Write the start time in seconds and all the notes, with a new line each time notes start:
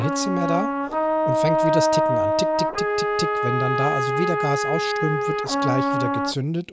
0.00 C#4
0.91 D#4
2.74 G#4
5.48 C#4